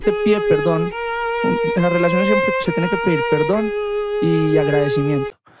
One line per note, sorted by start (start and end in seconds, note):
0.02 0.91 G#4
0.91 1.77 A#4
1.77 2.64 C5
2.64 3.52 A#4
3.54 5.30 G#4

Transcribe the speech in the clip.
te pide perdón, en las relaciones siempre se tiene que pedir perdón y agradecimiento.